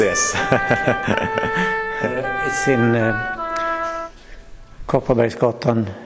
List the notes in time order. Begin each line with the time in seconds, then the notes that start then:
0.00 D5
0.35 G4
1.10 A4
2.22 G4
2.99 F#4
3.36 E4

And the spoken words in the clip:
yes. uh, it's in uh, Kopparbergsgatan